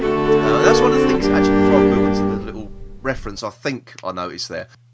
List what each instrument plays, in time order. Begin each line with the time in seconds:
0.00 cello D3, viola A3, violin F#4 A4
0.60 viola A#3
0.90 viola C4
1.19 cello G2, viola A#3, violin D4 G4